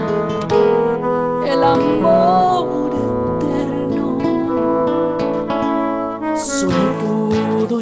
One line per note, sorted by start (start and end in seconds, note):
0.00 0.48 G#3
0.48 0.98 A#3
1.01 1.47 B3
1.47 1.97 E3
1.98 2.46 F#3
2.46 4.44 B2
4.46 5.45 E3
5.45 6.20 E4
6.20 6.45 D#4
6.46 6.69 C#4
6.69 6.94 C4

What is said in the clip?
el amor Solo pudo